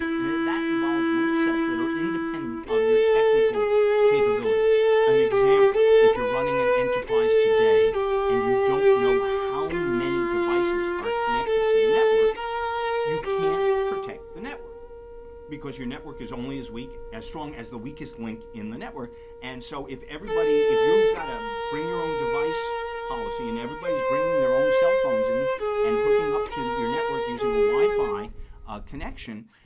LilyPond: \new Staff \with { instrumentName = "violin" } { \time 4/4 \tempo 4 = 68 e'2. a'4 | gis'4 a'4 g'8 a'8 b'4 | a'4 g'2 f'4~ | f'8 ais'8 a'4 ais'4 g'4 |
ais'1~ | ais'2. a'4 | ais'2. c''4~ | c''4 gis'4 ais'4 gis'4 | }